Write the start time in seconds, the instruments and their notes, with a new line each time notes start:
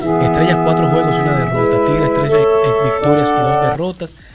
0.00 tuba E3, clarinet B3, saxophone G#4, flute E5
1.52 tuba G#3, clarinet E4, saxophone B4
2.25 tuba A3, clarinet A4, saxophone C#5
3.00 tuba D4, saxophone D5, flute F#5
3.38 tuba C#4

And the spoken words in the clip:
Estrellas cuatro juegos y una derrota, Tigres tres eh, eh, victorias y dos derrotas,